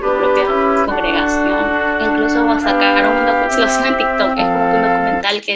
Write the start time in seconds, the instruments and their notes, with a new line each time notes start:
0.00 bassoon B3, oboe D4, clarinet G4, flute B4
0.46 bassoon C#4, oboe E4
0.87 bassoon D4, clarinet D4, oboe F#4, flute A4
2.61 bassoon B3, oboe G4, flute F5
3.48 bassoon C4, clarinet C4, flute E5
4.35 bassoon F3, oboe A4, flute F5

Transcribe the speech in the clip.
su propia congregación. Incluso sacaron un documental, si lo sigo en TikTok, es como que un documental que